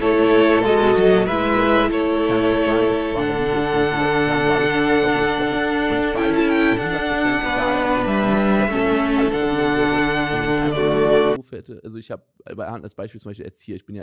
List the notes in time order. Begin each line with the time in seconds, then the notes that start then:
0.00 A3 E4 A4 C#5
0.63 G#3 F#4 D#5
0.96 F#3
1.26 G#3 E4 B4 E5
1.89 A3 A4 C#5
3.16 D3 D4 F#5
5.52 D4
6.16 C#4 E4 G5
6.35 A5
6.49 G5
6.76 D4 F#5
7.43 B3 B4
8.05 G3 E5
8.67 A3 C#4 A4
9.31 D3 D4 F#5
10.71 A3 F#4 D5